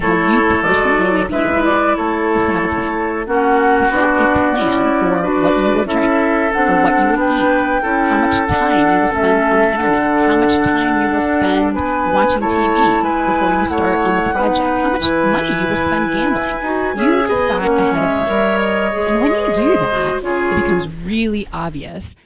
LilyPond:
<<
  \new Staff \with { instrumentName = "flute" } { \time 4/4 \tempo 4 = 92 cis''4 d''4 e''8 d''8 cis''4~ | cis''4 fis''4 d''2~ | d''4 e''4 fis''4 g''4~ | g''4 fis''4 e''4 fis''4~ |
fis''2 gis''4 a''4 | gis''4 fis''2 gis''4~ | gis''2. fis''8 e''8~ | e''8 dis''2~ dis''8 cis''4 | }
  \new Staff \with { instrumentName = "oboe" } { \time 4/4 a'2 b'4 a'4~ | a'4 fis'2. | b'4 a'2 b'4 | a'1~ |
a'2 b'4 cis''4 | b'4 cis''4 b'2~ | b'2 e''8 dis''8 cis''4~ | cis''2 c''4 gis'4 | }
  \new Staff \with { instrumentName = "clarinet" } { \time 4/4 e'4 fis'4 e'2~ | e'4 cis'4 d'4 e'4 | fis'4 e'4 d'2 | e'4 d'4 cis'4 d'4~ |
d'2. e'4~ | e'2 dis'4 e'4~ | e'4. fis'8 gis'4 cis'4 | ais'4 gis'4. fis'8 f'4 | }
  \new Staff \with { instrumentName = "bassoon" } { \time 4/4 a4 gis8 fis8 gis4 a4~ | a4 ais4 b4 cis'4 | d'4 cis'4 c'4 b4 | cis'4 d'4 a4 d4~ |
d4 d'4 b4 a4 | gis4 a4 b4 e4~ | e4 e'8 dis'8 cis'8 b8 ais8 gis8 | g4 gis2 cis4 | }
>>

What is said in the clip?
how you personally might be using it is to have a plan. To have a plan for what you will drink, for what you will eat, how much time you will spend on the internet, how much time you will spend watching TV before you start on the project, how much money you will spend gambling. You decide ahead of time. And when you do that, it becomes really obvious